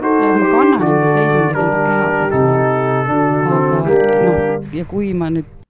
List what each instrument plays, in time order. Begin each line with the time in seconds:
0.00 tuba D#4, trombone F#4, horn A4, trumpet C5
0.39 horn G4, trombone G4
0.77 tuba D3, trombone F#4, horn A4, trumpet D5
1.53 tuba G3, trombone D4, horn G4, trumpet A#4
2.30 tuba C3, trombone D#4, trumpet A4
3.06 tuba D3, trombone D4, horn F#4
3.47 trombone C4
3.85 tuba G3, trombone A#3, horn D4, trumpet G4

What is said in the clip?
et ma kannan enda seisundeid enda kehas, eks ole, aga mhm. noh, ja kui ma nüüd